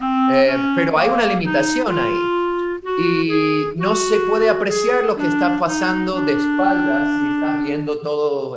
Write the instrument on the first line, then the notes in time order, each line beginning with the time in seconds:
clarinet
0.00 C4
0.45 C#4
0.95 A#3
1.43 D#4
1.86 F4
2.82 F#4
3.26 G#4
3.78 F#4
4.66 G#4
5.16 D4
5.64 D#4
6.12 D4